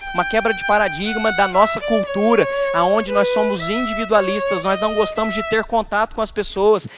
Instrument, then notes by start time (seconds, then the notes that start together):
violin
0.00 G5
1.05 F#5
1.53 E5
1.80 D5
2.06 C#5
3.07 B4
3.58 E5
4.13 C#5
4.63 D#5
5.16 E5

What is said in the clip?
Uma quebra de paradigma da nossa cultura, aonde nós somos individualistas, nós não gostamos de ter contato com as pessoas.